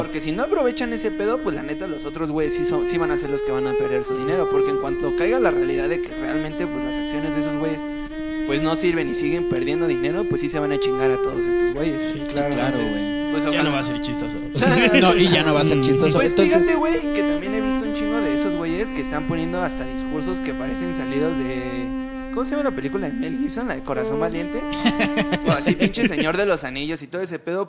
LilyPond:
\new Staff \with { instrumentName = "viola" } { \time 4/4 \tempo 4 = 74 dis'2. f'4 | gis'4 g'4 f'4. dis'8 | d'2 dis'4 f'4~ | f'4 g'4 f'8 dis'8 d'4~ |
d'2 f'4 g'4 | f'8. e'16 d'8 c'8 d'4 c'4~ | c'1~ | c'4. a8 d'2 | }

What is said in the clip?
Porque si no aprovechan ese pedo, pues la neta los otros güeyes sí, son, sí van a ser los que van a perder su dinero, porque en cuanto caiga la realidad de que realmente pues las acciones de esos güeyes pues no sirven y siguen perdiendo dinero, pues sí se van a chingar a todos estos güeyes. Sí. Claro. Claro, güey. Pues Ya no va a ser chistoso. No, y ya no va a ser chistoso. Pues Entonces, fíjate, güey, que también he visto un chingo de esos güeyes que están poniendo hasta discursos que parecen salidos de. ¿Cómo se llama la película de Mel Gibson? La de Corazón Valiente. o así, pinche Señor de los Anillos y todo ese pedo.